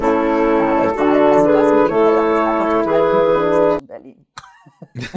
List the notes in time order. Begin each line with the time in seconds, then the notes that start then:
0.00 A3 C#4 E4 A4
0.94 D3 D4 F#4
1.44 G#4 B4
1.88 A3 E4 A4 C#5
2.84 E3 G#4 B4
3.34 D4